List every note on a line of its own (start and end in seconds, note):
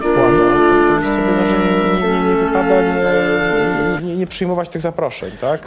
0.00 0.52 A#3
0.00 2.02 D4
0.00 0.99 F4
0.00 1.00 D5
0.52 1.02 A3
0.99 2.00 G3
0.99 1.99 A#4
0.99 2.51 E5
1.99 3.00 A3
1.99 3.02 C#4
1.99 3.99 A4
2.52 4.00 F5
3.00 4.00 D3
3.00 4.00 D4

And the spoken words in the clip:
wkłada, to, to myślę sobie, no, że nie, nie, nie, nie wypada nie, nie, nie, nie, przyjmować tych zaproszeń, tak?